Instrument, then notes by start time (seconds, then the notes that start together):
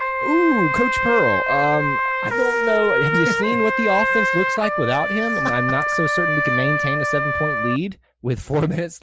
trumpet
0.00 C5
2.30 A#4
3.42 C5
4.62 D5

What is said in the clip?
ooh, Coach Pearl. Um, I don't know. Have you seen what the offense looks like without him? And I'm not so certain we can maintain a seven point lead with four minutes